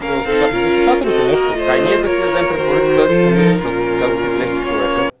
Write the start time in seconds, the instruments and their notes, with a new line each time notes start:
0.00 cello A#3, viola C#4, violin A#4 F5
0.24 cello C4, viola D#4, violin A4
0.51 cello C#4, viola F4, violin A#4
1.02 cello C4, viola F#4, violin A4 D#5
1.29 cello A#3, violin A#4
1.51 cello A3, viola F4
1.58 violin C5
2.04 cello A#3, violin A#4 C#5
2.56 cello D#3, viola F#4, violin C5
3.07 cello F3, viola F4, violin A4
3.33 viola D#4, violin A#4
3.59 cello A#2, viola C#4, violin F4
4.62 cello A#3, violin C#5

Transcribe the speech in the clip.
за, слуша... за слушателите, нещо. Дай ние да си дадем препоръки, той да си помисли, защото как го приклещи човека.